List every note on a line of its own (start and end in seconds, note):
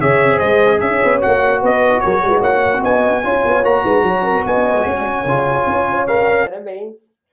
0.00 0.41 C#3
0.00 1.21 G#4
0.00 0.38 C#5
0.00 0.39 E5
0.38 0.81 G#3
0.38 0.78 C5
0.38 0.79 D#5
0.80 1.01 C#4
0.80 1.60 C#5
0.80 1.20 E5
1.04 1.24 B3
1.21 1.62 A#3
1.21 3.23 F#4
1.21 1.62 F#5
1.60 2.02 B3
1.60 2.01 B4
1.60 2.00 D#5
2.00 2.23 F#3
2.00 2.23 A#4
2.00 2.40 C#5
2.23 2.41 G#3
2.23 2.39 B4
2.39 2.81 A#3
2.39 2.80 C#5
2.39 2.83 F#5
2.82 3.23 B3
2.82 3.22 D#5
2.82 3.65 G#5
3.23 3.44 C#4
3.23 3.63 F4
3.23 3.84 C#5
3.45 3.63 B3
3.63 3.83 A#3
3.63 5.25 F#4
3.63 4.46 A#5
3.84 4.03 G#3
3.84 4.04 B4
4.03 4.43 F#3
4.03 4.23 C#5
4.23 4.44 A#4
4.45 4.85 B3
4.45 4.87 D#5
4.45 6.07 G#5
4.85 5.24 C#4
4.85 6.47 C#5
5.24 5.65 C#3
5.24 6.08 F4
5.66 6.47 C#4
6.07 6.47 A#4
6.07 6.47 F5